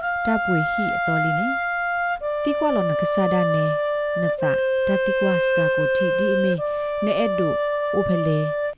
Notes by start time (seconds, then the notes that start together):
0.00 F5
2.19 D5
4.37 C5
6.57 D5